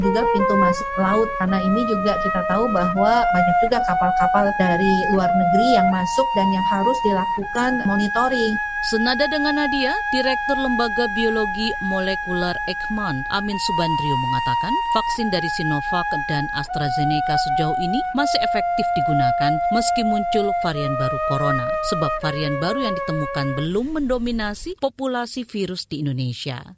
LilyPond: \new Staff \with { instrumentName = "flute" } { \time 4/4 \tempo 4 = 81 ais'8 c''8 cis''4 dis''2 | f''4 fis''4 gis''4 f''4 | ais''2 gis''2~ | gis''1~ |
gis''2~ gis''16 ais''4.~ ais''16~ | ais''8 gis''2 fis''4.~ | fis''8 f''2.~ f''8 | dis''2 cis''2 | }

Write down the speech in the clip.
juga pintu masuk laut. Karena ini juga kita tahu bahwa banyak juga kapal-kapal dari luar negeri yang masuk dan yang harus dilakukan monitoring. Senada dengan Nadia, Direktur Lembaga Biologi Molekuler Ekman, Amin Subandrio mengatakan, vaksin dari Sinovac dan AstraZeneca sejauh ini masih efektif digunakan meski muncul varian baru corona, sebab varian baru yang ditemukan belum mendominasi populasi virus di Indonesia.